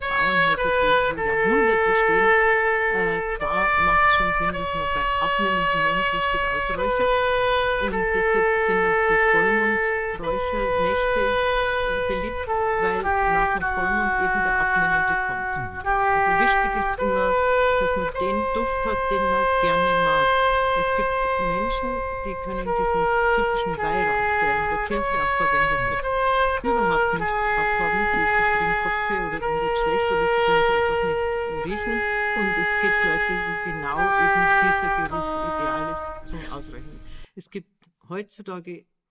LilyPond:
\new Staff \with { instrumentName = "oboe" } { \time 4/4 \tempo 4 = 53 cis''8 b'8 a'2 d''4 | cis''2 b'4 a'4~ | a'4 b'2 a'8 g'8 | fis'2 g'4 b'4 |
c''1 | ais'4 gis'4 cis''4 c''8 ais'8 | gis'2 ais'2 | gis'2 g'4 dis'4 | }